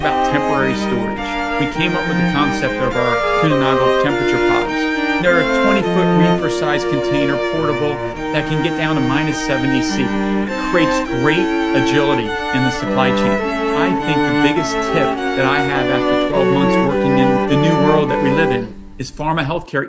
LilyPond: <<
  \new Staff \with { instrumentName = "violin" } { \time 4/4 \tempo 4 = 103 dis''2 f''4 g''4~ | g''4 f''4 dis''4 f''4 | g''4 f''4 dis''4 d''4~ | d''2 g''2~ |
g''2 a''4 g''4~ | g''4 fis''4 e''2 | fis''4 e''4 fis''4 d''4 | cis''4 b'4 d''4 b'4 | }
  \new Staff \with { instrumentName = "flute" } { \time 4/4 g'8 gis'8 ais'2.~ | ais'8 c''8 d''4 c''4 ais'4~ | ais'4 c''4 a'4 ais'4~ | ais'1~ |
ais'2 c''4 ais'8 a'8~ | a'2 b'4 a'4~ | a'4. g'8 fis'2 | a'4 g'4 a'4. g'8 | }
  \new Staff \with { instrumentName = "viola" } { \time 4/4 dis'2 d'4 dis'4~ | dis'4 ais'8 gis'8 g'4 f'4 | dis'8 d'8 c'4 f'2~ | f'2 dis'2~ |
dis'4 d'4 dis'4 e'4~ | e'4 d'2 cis'4 | d'4 cis'2 d'4 | fis'8 e'8 d'2. | }
  \new Staff \with { instrumentName = "cello" } { \time 4/4 c'4 g4 ais4 dis8 f8 | g8 gis8 ais4 c'4 d'4 | dis'4 a4 f4 ais4~ | ais4 ais,4 dis2 |
dis'4 g4 c'4 cis'4~ | cis'4 d'4 g4 a4 | d4 a4 ais4 b4 | fis4 g4 fis4 g4 | }
>>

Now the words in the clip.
about temporary storage. We came up with the concept of our Kuehne temperature pods. They're a 20 foot reefer size container, portable, that can get down to minus 70 C. Creates great agility in the supply chain. I think the biggest tip that I have after 12 months working in the new world that we live in is pharma healthcare,